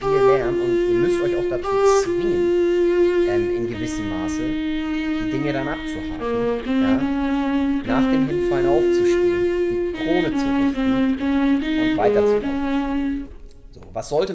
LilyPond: \new Staff \with { instrumentName = "viola" } { \time 4/4 \tempo 4 = 145 g'4 f'2. | g'4 f'2.~ | f'4 dis'2.~ | dis'2. ais4 |
c'4 cis'2 c'4 | f'1 | dis'4 cis'4 c'4 cis'4 | dis'4 gis4 cis'2 | }